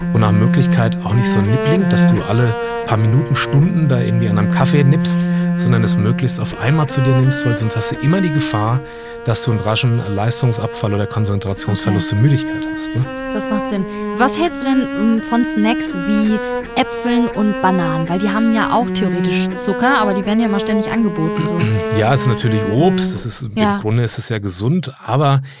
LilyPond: \new Staff \with { instrumentName = "cello" } { \time 4/4 \tempo 4 = 83 f4. g8 a8 f8 ais4 | ais,4 f2.~ | f4 ais8 c'8 d'8 ais8 dis'4 | ais1 |
dis'2 c'4 gis4 | cis'4 dis'4 cis'8 b8 ais4 | c'4 cis'4 fis4 b4 | a4 gis4 a8 gis8 a8 fis8 | }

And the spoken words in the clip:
und nach Möglichkeit auch nicht so ein Nippling, dass du alle paar Minuten, Stunden da irgendwie an einem Kaffee nippst, sondern es möglichst auf einmal zu dir nimmst, weil sonst hast du immer die Gefahr, dass du einen raschen Leistungsabfall oder Konzentrationsverlust okay. und Müdigkeit hast. Ne? Das macht Sinn. Was hältst du denn hm, von Snacks wie Äpfeln und Bananen, weil die haben ja auch theoretisch Zucker, aber die werden ja immer ständig angeboten. So. Ja, es ist natürlich Obst, das ist, ja. im Grunde ist es ja gesund, aber